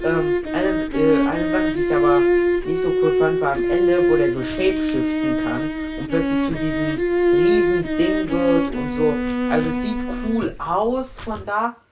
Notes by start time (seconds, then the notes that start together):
0.00 F4
0.45 D#4
0.92 C#4
1.32 D#4
1.74 F4
2.63 F#4
3.55 F4
4.36 D#4
6.09 C#4
6.53 D#4
6.97 F4
7.83 D#4
8.28 C#4
8.73 B3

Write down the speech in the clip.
ähm, eine, äh, eine Sache, die ich aber nicht so cool fand, war am Ende, wo der so shapeshiften kann und plötzlich zu diesem riesen Ding wird und so. Also es sieht cool aus von da,